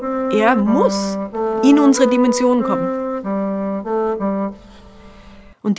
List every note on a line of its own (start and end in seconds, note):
0.00 0.64 C4
0.64 1.28 G3
1.32 1.93 A3
1.93 2.57 B3
2.59 3.22 C4
3.23 3.83 G3
3.83 4.15 A3
4.19 4.51 G3